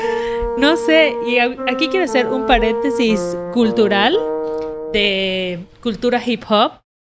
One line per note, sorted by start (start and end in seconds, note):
0.00 1.53 A#3
1.56 2.05 C4
2.05 2.55 A3
2.55 3.06 A#3
3.07 3.58 F3
3.59 4.10 A#2
4.10 5.12 D#3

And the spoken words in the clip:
No sé, y aquí quiero hacer un paréntesis cultural de cultura hip hop,